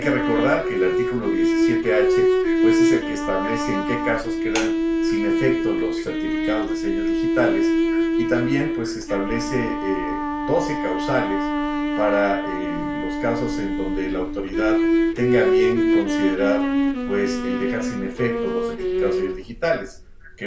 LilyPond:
\new Staff \with { instrumentName = "viola" } { \time 4/4 \tempo 4 = 99 d'4 fis'4 e'4 fis'4 | e'4 d'2 e'4~ | e'2 dis'4 e'4~ | e'2. d'4~ |
d'1~ | d'1 | e'4 fis'4 e'8 d'8 cis'4 | b2 ais4 fis4 | }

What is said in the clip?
que recordar que el artículo 17H pues es el que establece en qué casos quedan sin efecto los certificados de sellos digitales y también pues establece eh, 12 causales para eh, los casos en donde la autoridad tenga bien considerar pues el dejar sin efecto los certificados digitales, que